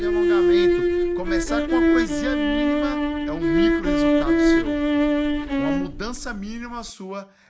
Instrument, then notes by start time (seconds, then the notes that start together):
viola
0.00 F4
1.25 E4
1.47 D4
1.68 E4
2.08 D4
3.40 E4
3.84 D4
4.25 E4
4.64 D4
5.48 C#4